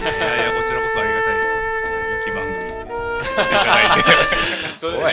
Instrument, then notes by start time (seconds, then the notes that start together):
oboe
0.00 A4
2.89 A#4
3.24 C5
3.67 D5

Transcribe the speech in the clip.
いやいやいやこちらこそありがたいです。人気番組で呼んでいただいて。それおい。